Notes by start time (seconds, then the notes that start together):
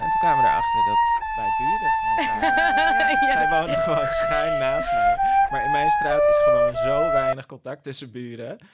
0.00 A5
0.57 A#5
1.19 A5
2.40 G5
3.65 E5
4.85 F5
5.17 G5
5.49 G#5
6.09 D5
6.73 E5